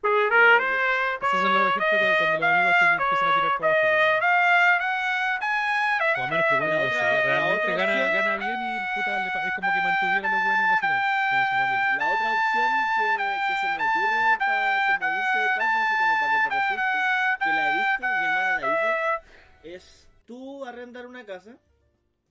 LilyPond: \new Staff \with { instrumentName = "trumpet" } { \time 4/4 \tempo 4 = 100 gis'8 ais'8 c''4 cis''4 dis''4 | f''4 cis''4 dis''4 f''4 | fis''4 gis''4 e''16 fis''16 e''8 dis''4~ | dis''4 e''4 fis''2 |
g''4 a''4 g''2 | a''2 g''4 a''4 | g''4 fis''4 a''4. g''8 | fis''4 g''4 fis''4 e''4 | }